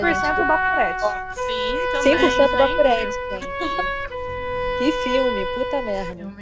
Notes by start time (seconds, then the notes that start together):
0.00 F#4
1.36 B4
3.40 C#5
4.10 B4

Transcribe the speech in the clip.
100% gente... Bacurete. Sim, também. 100% gente. Bacurete, gente. que filme, puta merda.